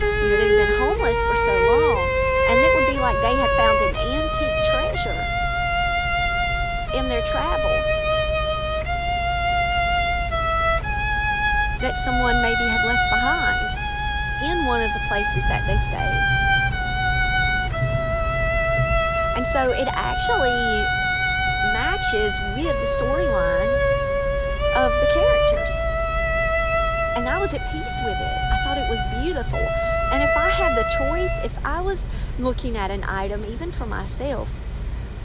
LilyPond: \new Staff \with { instrumentName = "violin" } { \time 4/4 \tempo 4 = 61 gis'4 ais'4 c''4 cis''4 | dis''4 f''2 dis''4~ | dis''4 f''4. e''8 gis''4 | fis''2 gis''2~ |
gis''16 g''8. fis''4 e''2 | fis''2. cis''4~ | cis''4 d''4 e''2 | fis''2 e''2 | }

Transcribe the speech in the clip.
You know, they've been homeless for so long. And it would be like they had found an antique treasure in their travels that someone maybe had left behind in one of the places that they stayed. And so it actually matches with the storyline of the characters. And I was at peace with it. I thought it was beautiful. And if I had the choice, if I was looking at an item, even for myself,